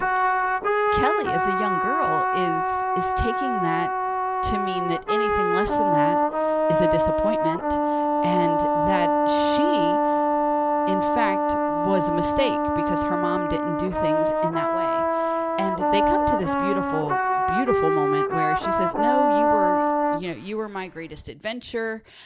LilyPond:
\new Staff \with { instrumentName = "trombone" } { \time 4/4 \tempo 4 = 95 fis'4 gis'4 fis'2~ | fis'1 | gis'4 d'4 dis'2 | d'1~ |
d'1~ | d'2 dis'4 e'4~ | e'4 d'4 cis'4 fis'4 | g'4 fis'8 e'8 d'2 | }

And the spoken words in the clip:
Kelly as a young girl is is taking that to mean that anything less than that is a disappointment and that she in fact was a mistake because her mom didn't do things in that way. And they come to this beautiful beautiful moment where she says no you were you know you were my greatest adventure.